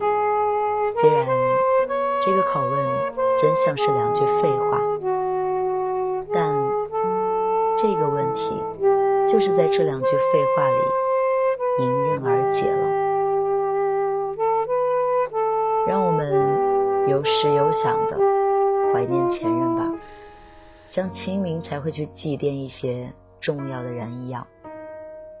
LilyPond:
\new Staff \with { instrumentName = "saxophone" } { \time 4/4 \tempo 4 = 96 gis'4. ais'8 c''4 cis''4~ | cis''4 c''4 gis'2 | fis'2 gis'4 a'4~ | a'2 g'2 |
c''2~ c''8 b'4 g'8~ | g'2. a'8 b'8~ | b'8 a'4. g'4. a'8~ | a'4 g'4. f'8 e'4 | }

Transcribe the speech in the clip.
虽然这个拷问真像是两句废话，但这个问题就是在这两句废话里。迎刃而解了。让我们有始有想的怀念前任吧，像清明才会去祭奠一些重要的人一样。